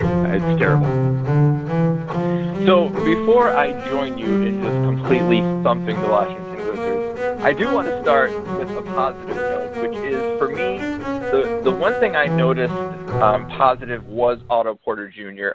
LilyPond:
\new Staff \with { instrumentName = "double bass" } { \time 4/4 \tempo 4 = 142 f4 e8 d8 c4 d4 | e4 f4 g4 a4 | b4 c'4 g4 c4 | f2 fis4. gis8 |
ais4 b8 gis8 cis'8 b8 ais8 gis8 | fis8 gis8 fis4 b4 ais8 gis8 | ais4 b8 d'8 cis'8 b8 ais8 fis8 | b4 e4 fis4 b,4 | }